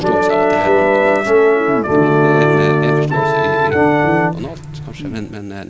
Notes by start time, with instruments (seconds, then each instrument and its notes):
0.00 tuba F#3, trombone D4, horn A4, trumpet D5
0.30 trumpet E5
0.60 tuba G3, horn B4
1.24 tuba A3, trombone C#4, horn A4
1.55 horn E4
1.82 tuba D3, trombone A3, horn F#4, trumpet D5
3.09 tuba C#3, trombone E4, horn A4, trumpet A5
3.70 tuba D3, trombone D4, trumpet F#5
4.03 tuba E3